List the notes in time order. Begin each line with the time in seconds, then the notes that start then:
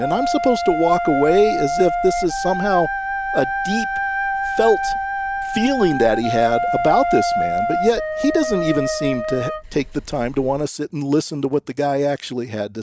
0.00 F5
2.28 G5
6.22 F5
7.93 D#5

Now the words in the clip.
And I'm supposed to walk away as if this is somehow a deep felt feeling that he had about this man, but yet he doesn't even seem to take the time to want to sit and listen to what the guy actually had to